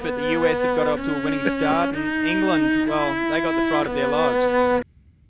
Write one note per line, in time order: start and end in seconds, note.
0.00 0.97 B3
0.97 1.94 C#4
1.94 2.88 D#4
2.88 3.84 E4
3.85 4.82 B3